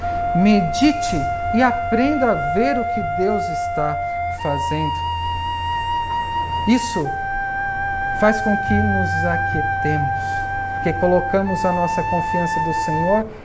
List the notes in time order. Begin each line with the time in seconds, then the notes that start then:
0.00 F5
4.38 A#5
7.03 G5
11.44 A5